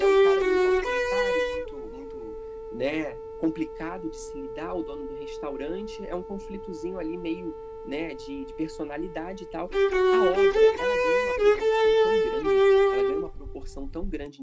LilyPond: \new Staff \with { instrumentName = "violin" } { \time 4/4 \tempo 4 = 145 g'4 fis'4 b'2 | a'1~ | a'1~ | a'1~ |
a'1~ | a'2.~ a'8 g'8 | fis'4 g'8 a'8 b'4. gis'8 | a'2 g'2 | }